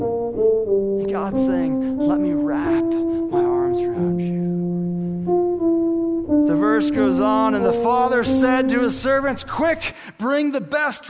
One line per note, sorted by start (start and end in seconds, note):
0.00 0.33 A#3
0.36 0.65 A3
0.65 1.31 G3
1.32 1.97 C4
1.97 2.63 D4
2.64 3.30 E4
3.32 3.95 F4
3.95 5.26 F3
5.26 5.58 F4
5.58 6.24 E4
6.28 6.94 D4
6.94 7.58 C4
7.58 8.24 A#3
8.24 8.90 C4